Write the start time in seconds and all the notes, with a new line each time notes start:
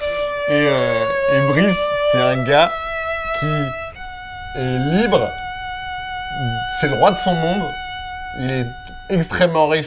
0.00 D5
0.77 C#5
1.56 D5
2.34 E5
3.95 F#5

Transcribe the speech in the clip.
Et, euh, et Brice, c'est un gars qui est libre. C'est le roi de son monde. Il est extrêmement riche.